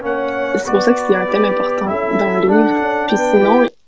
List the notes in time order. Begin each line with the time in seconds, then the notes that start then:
0.00 A#3 C#4 C#5 F#5
0.65 B3 F#4 B4 D5
1.27 G4
1.85 C#4 E4 A4 E5
2.47 D4 F#5
2.80 C#4
3.08 B3 B4 G5
3.40 E4 G4